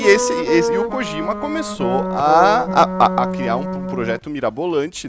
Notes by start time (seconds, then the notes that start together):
0.00 B3
0.45 A#3
0.88 G#3
1.78 F#3
2.23 E3
2.65 F#3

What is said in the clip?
E, esse, esse, e o Kojima começou a, a, a criar um, um projeto mirabolante,